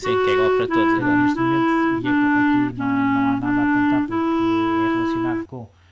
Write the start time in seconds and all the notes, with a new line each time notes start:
0.02 F#4
0.68 E4
1.00 D4
1.35 E4
2.02 D4
2.77 C#4
3.41 D4
4.08 E4